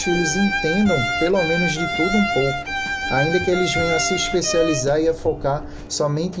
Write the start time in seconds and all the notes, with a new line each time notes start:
0.00 G5
0.85 F5
1.35 G5
1.76 F5
2.65 G5
3.51 F5
4.43 D#5